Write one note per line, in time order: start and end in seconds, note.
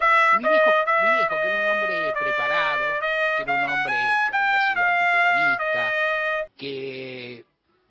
0.00 0.42 E5
0.43 0.86 D#5
0.86 1.29 E5
1.29 2.14 D#5
2.14 3.01 D5
3.01 3.44 D#5
3.47 3.67 F5
3.67 3.87 F#5
3.87 4.30 G#5
4.32 4.75 G5
4.75 5.58 F5
5.58 6.45 D#5